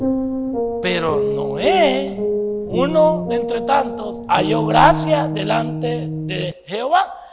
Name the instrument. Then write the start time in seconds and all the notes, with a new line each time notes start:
tuba
0.00 C4
0.53 A#3
1.08 G#3
1.62 G3
2.16 G#3
2.71 F3
3.25 A#3
4.33 D#3